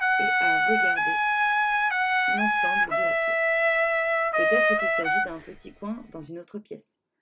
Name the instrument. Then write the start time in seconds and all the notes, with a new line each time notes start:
trumpet
0.00 F#5
0.96 G#5
1.90 F#5
2.37 G#5
2.90 E5
4.32 D#5
4.78 E5
5.04 F#5